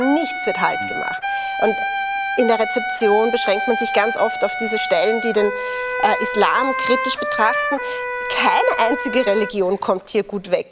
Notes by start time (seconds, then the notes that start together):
0.00 F#5
1.22 G5
2.39 F#5
3.00 G5
4.17 F#5
5.36 B4
6.55 C5
7.17 D5
7.77 B4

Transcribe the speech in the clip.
nichts wird Halt gemacht. Und in der Rezeption beschränkt man sich ganz oft auf diese Stellen, die den äh, Islam kritisch betrachten keine einzige Religion kommt hier gut weg.